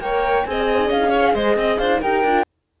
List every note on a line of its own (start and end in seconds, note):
0.00 0.44 A#3
0.00 0.45 A#4
0.00 0.46 C#5
0.00 0.44 G5
0.44 0.90 C4
0.44 2.01 G#4
0.44 1.09 D#5
0.44 0.89 G#5
0.90 1.34 C#4
0.90 1.35 F5
1.09 1.31 C#5
1.34 1.56 G#3
1.34 1.57 C5
1.34 1.78 D#5
1.56 1.78 C4
1.56 1.79 D#5
1.78 2.01 D4
1.78 2.00 C5
1.78 2.00 F5
2.00 2.23 D#4
2.00 2.25 G4
2.00 2.43 A#4
2.00 2.43 G5
2.23 2.43 D4
2.23 2.43 F4